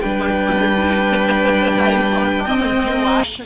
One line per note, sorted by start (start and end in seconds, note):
0.00 2.45 G3
0.00 2.45 D4
0.00 2.44 B4
0.00 3.23 G5
2.45 3.23 C4
2.45 3.23 D#5